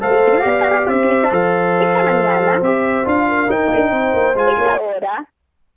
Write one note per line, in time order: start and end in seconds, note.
0.00 0.44 A3
0.00 0.40 A4
0.00 0.44 C5
0.00 0.88 F5
0.40 0.87 B3
0.40 1.27 G4
0.40 0.88 D5
0.87 1.30 C4
0.87 3.27 C5
0.87 1.32 E5
1.31 2.61 F3
1.31 2.61 A4
1.31 2.63 F5
2.61 3.04 C4
2.61 3.04 G4
2.61 3.06 E5
3.04 3.49 D4
3.04 3.47 F4
3.04 3.50 F5
3.28 3.89 A#4
3.47 4.34 D#4
3.47 3.71 D#4
3.47 4.37 G5
3.73 3.90 D4
3.89 4.12 C4
3.89 4.54 C5
4.13 4.34 A#3
4.34 4.56 G#3
4.34 4.78 F4
4.34 4.78 G#5
4.57 4.78 A#3
4.57 4.78 C#5